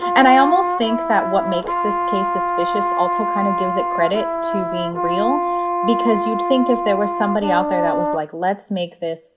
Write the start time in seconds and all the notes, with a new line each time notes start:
0.00 F4
0.81 E4
1.66 F4
4.14 E4
4.94 F4
7.40 D4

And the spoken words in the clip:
And I almost think that what makes this case suspicious also kind of gives it credit to being real because you'd think if there was somebody out there that was like, let's make this